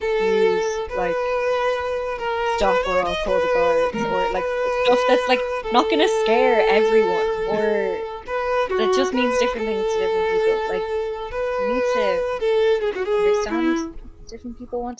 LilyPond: \new Staff \with { instrumentName = "violin" } { \time 4/4 \tempo 4 = 138 a'2 b'2~ | b'4 ais'4 b'8 cis''8 dis''8 b'8~ | b'4 ais'4 b'2~ | b'4 a'2.~ |
a'2. b'4 | fis'4 b'4 a'2~ | a'2 b'2~ | b'8 a'4 gis'16 fis'16 gis'4 e'4 | }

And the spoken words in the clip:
use like stop or I'll call the guards or like stuff that's like not gonna scare everyone or that just means different things to different people. Like you need to understand different people want